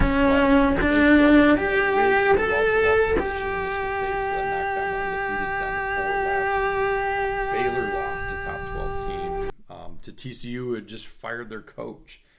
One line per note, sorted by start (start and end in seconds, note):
0.00 0.76 C#4
0.81 1.57 D4
1.57 2.36 G4
2.37 3.16 A4
3.19 9.50 G4